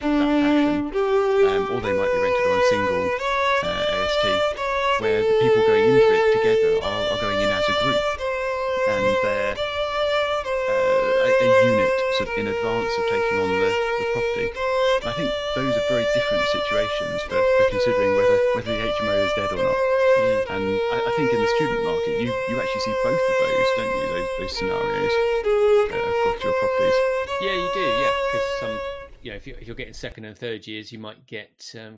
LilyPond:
\new Staff \with { instrumentName = "violin" } { \time 4/4 \tempo 4 = 66 d'4 g'4 b'4. cis''8 | d''4 cis''8 a'2 d''8~ | d''4 c''4. d''4 c''8~ | c''4. ais'2~ ais'8 |
c''8 d''2~ d''8 c''8 b'8~ | b'8 d''4 c''4 ais'4.~ | ais'8 c''2~ c''8 ais'4 | gis'8 ais'8 c''4 cis''2 | }